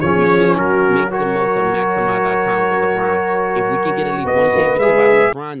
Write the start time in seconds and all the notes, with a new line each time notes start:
0.00 F3 C#4 G#4 C#5
0.55 F#3 F#4 A#4
1.10 F#4 A#4 C#5
4.24 B3 B4 D#5
4.54 A#3
4.76 G#3 G#4 E5